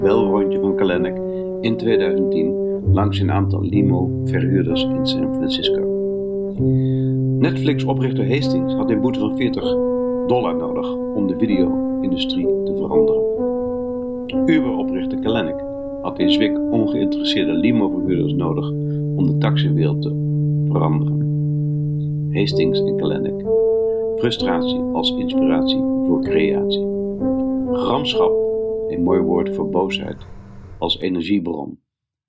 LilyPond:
\new Staff \with { instrumentName = "tuba" } { \time 4/4 \tempo 4 = 64 g4 fis4 g4 g,4 | c4 c'4 g4 c4~ | c4 c'4~ c'16 b4.~ b16~ | b16 c'4 g8 a8 b4 c'8.~ |
c'16 cis'4 d'2 d8.~ | d1 | g4 a4 b4 c'4 | g4 c'8 b8 a4 g4 | }